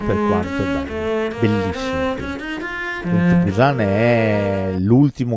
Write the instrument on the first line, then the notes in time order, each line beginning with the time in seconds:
cello
0.00 G#3
0.43 C#4
0.88 A3
1.31 A#3
1.74 C4
2.20 C#4
2.39 D#4
2.60 F4
3.03 F3
3.50 A#3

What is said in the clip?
per quanto è bello. Bellissimo film. To Busan è l'ultimo